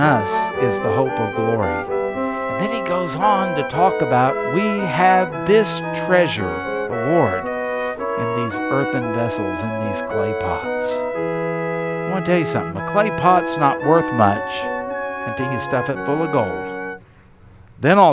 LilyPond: <<
  \new Staff \with { instrumentName = "trumpet" } { \time 4/4 \tempo 4 = 113 d''2 g''4 f''8 e''8~ | e''2 g''4 fis''4 | e''4 fis''4 gis''2 | fis''4 e''4 dis''4 cis''4 |
fis''4 gis''2 fis''4~ | fis''8 e''2.~ e''8 | gis''2 a''2 | gis''2 fis''2 | }
  \new Staff \with { instrumentName = "horn" } { \time 4/4 a'4 g'2.~ | g'2 c''4 b'4~ | b'1 | ais'8 c''8 cis''4 b'4 ais'4 |
b'2 cis''2 | b'2. gis'4 | b'2. cis''4~ | cis''4. b'8 ais'2 | }
  \new Staff \with { instrumentName = "trombone" } { \time 4/4 d'8 a8 b8 c'8 d'8 c'8 d'8 b8 | c'2 e'4 dis'4 | e'4 dis'4 e'4 dis'4 | cis'4 fis'2 e'4 |
fis'4 e'2. | dis'4 gis'2. | e'2 fis'2~ | fis'4 f'4 cis'2 | }
  \new Staff \with { instrumentName = "tuba" } { \time 4/4 fis4 g8 a8 b8 a8 b8 g8 | c'2 b4 a4 | gis4 b4 e2 | fis8 gis8 ais4 b4 cis'4 |
dis'4 e'8 dis'8 cis'8 b8 a4 | b4 e2.~ | e4 e'4 dis'4 cis'8 b8 | cis'4 cis4 fis2 | }
>>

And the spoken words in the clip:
us is the hope of glory. And then he goes on to talk about we have this treasure, the Lord, in these earthen vessels, in these clay pots. I want to tell you something a clay pot's not worth much until you stuff it full of gold. Then all